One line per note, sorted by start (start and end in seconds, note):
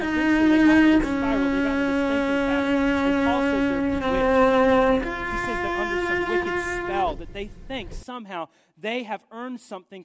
0.00 1.00 D#4
1.03 4.01 C#4
4.01 5.01 C4
5.03 7.03 F4